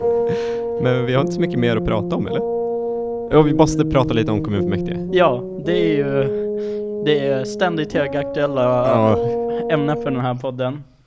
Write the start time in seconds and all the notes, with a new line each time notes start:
0.00 A#3
1.15 F3
2.24 A#3
3.36 D#3
4.54 F3
5.07 F#3
5.63 G#3
7.92 C#4
9.06 A#3